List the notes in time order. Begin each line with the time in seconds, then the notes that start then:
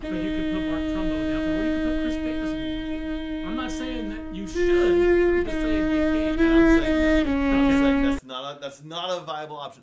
0.02 D#4
4.55 F4
5.46 D#4
6.37 E4
6.82 D#4
7.25 C#4